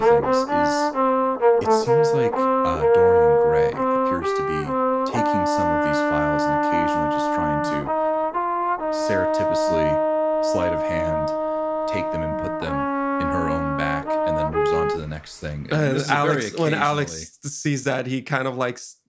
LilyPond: \new Staff \with { instrumentName = "trombone" } { \time 4/4 \tempo 4 = 128 ais8 c'8 d'4 c'4 ais8 a8 | ais4 c'4 ais2 | c'4 g'4 c'4 d'4~ | d'1~ |
d'8. dis'4 f'4 dis'4~ dis'16~ | dis'1~ | dis'2. cis'4~ | cis'2 dis'4 gis'4 | }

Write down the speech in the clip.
things is it seems like uh, dorian gray appears to be taking some of these files and occasionally just trying to surreptitiously sleight of hand take them and put them in her own back and then moves on to the next thing. And And this is very Alex, when Alex sees that, he kind of like, s-